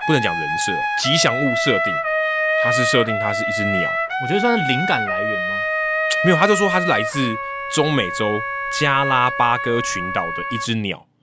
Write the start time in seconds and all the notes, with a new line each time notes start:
0.00 G#5
1.03 E5
2.03 D#5
3.06 E5
4.09 F#5
5.07 D#5
7.12 C#5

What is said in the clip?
不能讲人设哦，吉祥物设定，他是设定他是一只鸟。我觉得算是灵感来源吗？没有，他就说他是来自中美洲。加拉巴哥群岛的一只鸟，